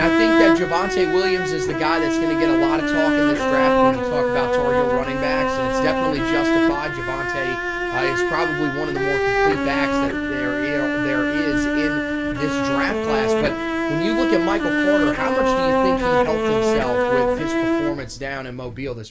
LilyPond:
\new Staff \with { instrumentName = "cello" } { \time 4/4 \tempo 4 = 107 e'4 fis'2 e'4~ | e'4 d'4 c'4 b4~ | b4 c'2 e'4 | f'1 |
g'4 cis'4 d'2~ | d'2 cis'4 a4 | e'2 d'4 c'4~ | c'8 b8 a4 b4 e'4 | }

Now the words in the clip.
I think that Javonte Williams is the guy that's going to get a lot of talk in this draft when you talk about Tar Heel running backs, and it's definitely justified. Javonte uh, is probably one of the more complete backs that there there is in this draft class. But when you look at Michael Carter, how much do you think he helped himself with his performance down in Mobile this